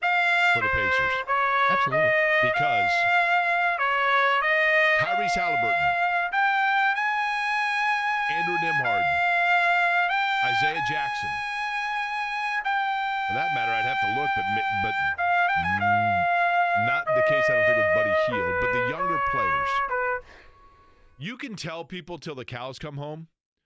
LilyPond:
\new Staff \with { instrumentName = "trumpet" } { \time 4/4 \tempo 4 = 95 f''4 c''4 cis''4 dis''4 | f''2 cis''4 dis''4 | f''2 g''4 gis''4~ | gis''2 f''2 |
g''4 gis''2. | g''1 | f''8 g''16 gis''16 f''2 dis''4~ | dis''4 b'4 cis''4. b'8 | }